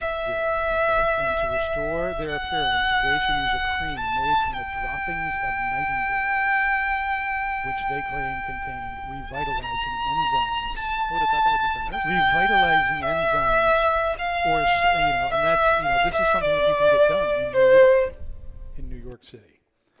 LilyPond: \new Staff \with { instrumentName = "violin" } { \time 4/4 \tempo 4 = 106 e''1 | fis''2. a''4 | g''1~ | g''1~ |
g''8 a''8 ais''2 a''4~ | a''4 g''2 e''4~ | e''4 f''2 e''4 | f''8 e''8 d''2 c''4 | }